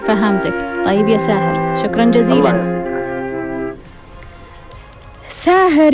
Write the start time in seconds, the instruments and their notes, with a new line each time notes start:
0.00 cello C#4, horn E4, flute G4, trumpet A#4
0.48 flute F4, horn F4
0.93 cello E3, horn C4, flute G4, trumpet C5
1.85 cello F3, flute F4
1.91 trumpet G#4
2.82 cello C3, trumpet G4
3.30 flute E4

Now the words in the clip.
فهمتك. طيب يا ساهر شكرا الله جزيلا يعطيك العافية. ساهر